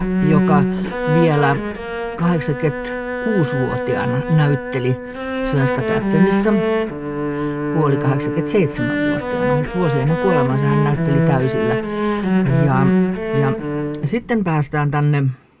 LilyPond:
\new Staff \with { instrumentName = "cello" } { \time 4/4 \tempo 4 = 137 fis2 b4 ais8 gis8 | ais4 b2.~ | b2.~ b8. c'16~ | c'8. b8 a8 g4 a4 d16~ |
d1 | d'4 b4 ais4 b4 | gis4 e4 a4 gis4 | fis8 e8 fis4 a4 d4 | }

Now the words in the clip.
joka vielä 86-vuotiaana näytteli Svenska Teatterissa. kuoli 87-vuotiaana, mutta vuosi ennen kuolemaansa hän näytteli täysillä. Ja, ja sitten päästään tänne